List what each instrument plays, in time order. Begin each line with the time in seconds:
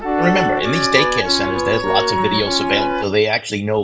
0.00 bassoon D4, clarinet F#4, oboe A4, flute F#5
0.59 bassoon C#4, oboe D5, flute G#5
0.94 bassoon B3
1.22 bassoon C#4, clarinet F4, oboe C#5
1.52 bassoon B3
1.81 bassoon A#3, clarinet F#4, flute A#5
2.16 bassoon F#3
2.43 bassoon C#4, clarinet F4, flute G#5
2.74 oboe B4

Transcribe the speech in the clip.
And remember, in these daycare centers, there's lots of video surveillance, so they actually know